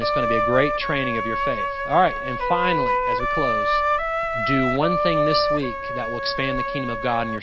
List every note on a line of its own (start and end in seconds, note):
0.00 0.80 D5
0.80 2.39 C#5
2.39 3.19 B4
3.19 3.97 D5
3.97 4.77 E5
4.79 5.59 D5
5.61 7.38 C#5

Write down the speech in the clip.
it's going to be a great training of your faith. All right, and finally, as we close, do one thing this week that will expand the kingdom of God in your